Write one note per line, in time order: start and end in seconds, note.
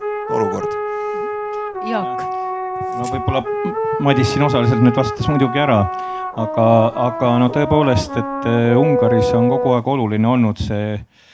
0.00 0.26 G#4
0.26 0.55 A4
0.59 1.74 G#4
1.74 3.44 F#4
3.44 3.73 G#4
3.73 4.02 A4
4.02 5.17 G#4
5.18 6.33 F#4
6.36 6.91 D#4
6.91 7.48 E4
7.49 8.06 D#4
8.06 8.64 C#4
8.65 9.79 B3